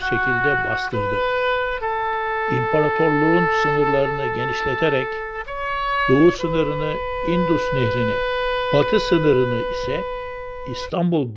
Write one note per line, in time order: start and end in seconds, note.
0.00 0.91 F#4
0.92 1.81 B4
1.81 5.44 A4
5.46 6.37 C#5
6.38 10.90 B4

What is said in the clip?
şekilde bastırdı. İmparatorluğun sınırlarını genişleterek doğu sınırını Indus Nehri'ne, batı sınırını ise İstanbul